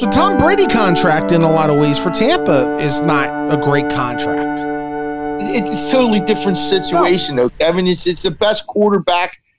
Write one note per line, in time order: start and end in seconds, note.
0.00 0.57 G3
0.00 1.72 D4
0.00 0.57 B4
0.00 0.57 G5
0.57 1.15 A3
0.57 1.12 F#4
0.57 1.14 F#5
1.12 1.74 G3
1.12 1.69 B4
1.12 2.29 E5
1.71 2.30 A3
1.71 2.29 C#4
1.71 7.43 A4
2.29 7.45 D3
2.29 7.43 D4
2.29 7.44 F#5